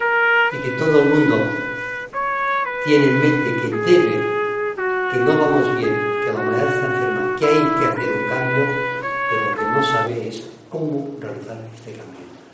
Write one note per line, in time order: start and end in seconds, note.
0.00 0.50 A#4
0.50 2.10 B4
2.13 2.65 C#5
2.65 3.71 B4
3.72 4.77 G#4
4.77 5.82 F#4
5.82 6.35 G#4
6.36 7.42 F#4
7.42 7.95 E4
7.96 9.02 B4
9.02 9.55 C#5
9.56 10.07 A4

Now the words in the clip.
Y que todo el mundo tiene en mente que debe, que no vamos bien, que la humanidad está enferma, que hay que hacer un cambio, pero lo que no sabe es cómo realizar este cambio.